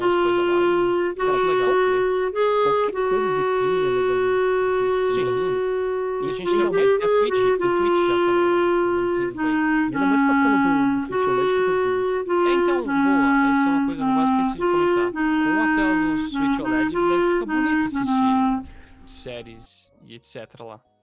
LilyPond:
\new Staff \with { instrumentName = "clarinet" } { \time 4/4 \tempo 4 = 103 f'2 fis'2 | gis'4 fis'2.~ | fis'2. f'8 g'8 | gis'8 fis'8 f'2. |
dis'4 cis'2 fis'4~ | fis'4 f'4 cis'2 | c'4 f'4 dis'2 | cis'8 dis'8 f'4 dis'8. cis'16 c'4 | }